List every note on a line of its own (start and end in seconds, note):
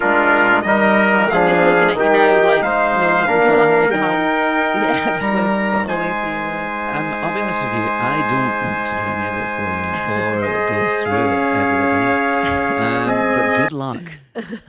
0.00 0.64 G#3
0.00 0.64 D4
0.00 0.64 F4
0.00 0.61 A#4
0.61 1.29 G3
0.61 1.29 D#4
0.61 1.32 A#4
0.61 1.26 D#5
1.29 1.94 F3
1.29 1.94 D4
1.29 1.97 G#4
1.29 1.94 F5
1.94 2.59 D#3
1.94 3.24 D#4
1.94 2.63 G4
1.94 2.62 G5
2.61 3.26 G#3
2.61 3.27 C5
2.61 3.90 F5
3.26 3.92 A#3
3.26 3.90 D4
3.26 5.88 A#4
3.90 10.43 D#4
3.90 5.20 D#4
3.90 5.20 G5
5.20 5.85 G3
5.20 5.85 A#5
5.86 11.08 G#3
5.86 11.10 C5
5.86 10.41 G#5
10.41 13.68 G#4
10.41 11.05 D#5
11.05 13.04 C#4
11.05 13.05 C#5
11.05 13.01 F5
13.04 13.68 C4
13.04 13.68 D#5
13.04 13.68 G#5